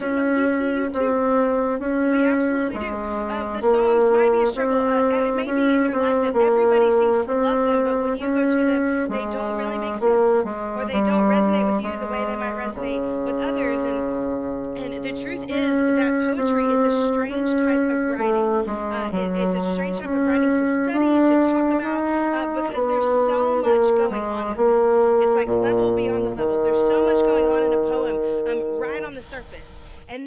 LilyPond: \new Staff \with { instrumentName = "bassoon" } { \time 4/4 \tempo 4 = 66 cis'4 c'4 cis'4 gis4 | ais4 c'4 cis'8 c'8 ais4 | c'4 cis'4 gis4 ais8 gis8 | g4 gis4 cis2~ |
cis4 cis'4 c'4 cis'4 | a8 gis8 fis4 cis'4 d'4 | dis'4 b4 ais8 gis8 ais4 | ais,4 dis2. | }